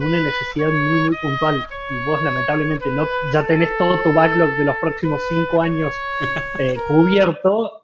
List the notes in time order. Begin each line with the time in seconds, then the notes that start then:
0.00 B4
0.58 C#5
1.11 D#5
1.70 C#5
2.80 B4
3.36 A4
5.02 B4
5.62 C#5
6.75 A#4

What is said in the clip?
una necesidad muy, muy puntual y vos lamentablemente no, ya tenés todo tu backlog de los próximos cinco años eh, cubierto,